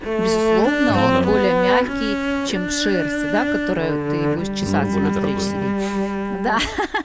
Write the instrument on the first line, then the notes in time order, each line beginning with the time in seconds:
cello
0.04 A3
0.64 D4
0.95 C4
1.23 B3
1.87 C#4
2.52 D4
3.76 D3
4.38 G3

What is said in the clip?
безусловно, ну, он да. более мягкий, чем шерсть, да, которая ты будешь ну, чесаться ну, на встрече дорогой, сидеть. Да. Да,